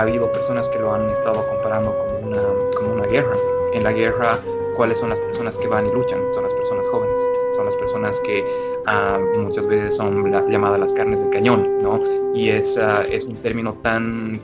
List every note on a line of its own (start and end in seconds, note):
0.00 2.22 C#5
2.22 4.43 B4
4.43 5.54 A#4
5.54 8.87 B4
8.90 9.45 A#4
9.45 9.99 G#4
9.99 13.32 G4